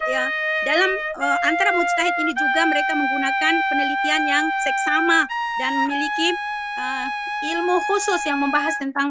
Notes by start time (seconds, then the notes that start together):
0.00 D#5
1.20 F5
2.35 G5
5.29 A#5
5.89 G#5